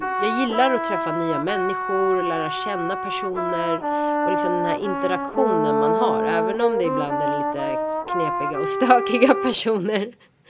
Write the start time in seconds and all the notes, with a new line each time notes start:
0.00 F#4
0.51 E4
1.47 F#4
3.35 E4
3.81 D4
4.83 C#4
5.34 A3
6.57 A#3
6.82 C4
7.08 D4
7.56 D#4
8.07 F4
8.54 G4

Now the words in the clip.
jag gillar att träffa nya människor, lära känna personer och liksom den här interaktionen man har. Även om det ibland är lite knepiga och stökiga personer.